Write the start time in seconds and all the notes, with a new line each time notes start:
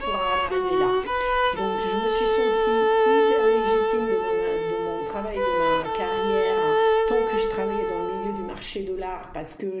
0.00 C#5
0.50 F#4
1.06 B4
1.55 A4
5.35 B4
5.84 A4